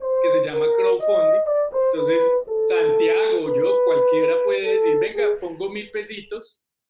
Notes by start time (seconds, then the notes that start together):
0.00 C5
0.52 A#4
1.00 D#5
1.46 D5
1.72 C5
1.96 B4
2.47 A4
3.43 B4
4.62 A4
5.14 G#4